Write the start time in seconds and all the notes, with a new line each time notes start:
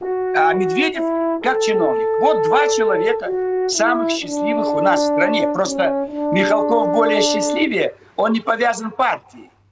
0.01 F#4
0.94 E4
1.42 A4
3.26 F#4
3.73 E4
4.21 D4
5.64 C#4
6.07 D4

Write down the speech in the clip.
а Медведев как чиновник. Вот два человека самых счастливых у нас в стране. Просто Михалков более счастливее, он не повязан партией.